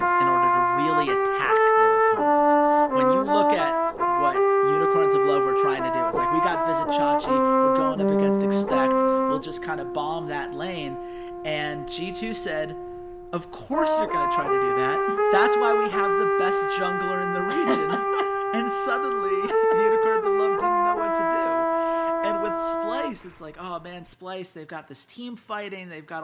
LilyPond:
\new Staff \with { instrumentName = "trombone" } { \time 4/4 \tempo 4 = 83 f'4. g'8 a'4 d'4 | c'8 d'8 e'8 f'8 g'2 | e'8 f'8 e'8 d'8 c'4 g4 | c'4 f'2.~ |
f'2. dis'8 f'8 | g'4 gis'4 g'2~ | g'2. a'4 | g'8 f'8 e'2. | }